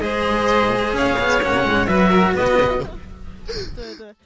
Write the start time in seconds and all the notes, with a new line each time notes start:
0.00 G#3 G#4 C5 D#5
0.93 C#4 C#5 F5
1.18 B3
1.42 A#3 C#4 F#5
1.63 G#3
1.87 F#3 F#4 B4 E5
2.08 A#4
2.33 B3 B4 D#5